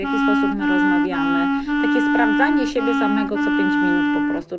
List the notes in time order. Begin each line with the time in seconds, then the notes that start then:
0.02 C#4
0.57 D4
1.09 C#4
1.64 D4
2.74 C#4
3.32 D4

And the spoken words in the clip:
jaki sposób my rozmawiamy. Takie sprawdzanie siebie samego co 5 minut po prostu,